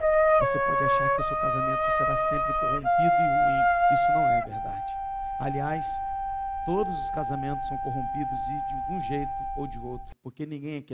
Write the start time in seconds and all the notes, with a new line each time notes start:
0.00 D#5
0.41 C#5
1.18 D#5
2.83 F5
4.43 G5